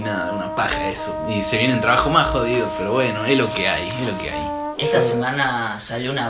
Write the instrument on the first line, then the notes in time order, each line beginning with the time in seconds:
trombone
0.00 D#4
0.70 D4
0.97 D#4
4.30 D4
4.78 A#3